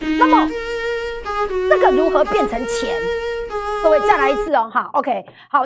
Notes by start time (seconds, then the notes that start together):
0.01 D#4
0.49 A#4
1.24 G#4
1.49 F#4
2.25 G#4
2.53 A#4
3.49 G#4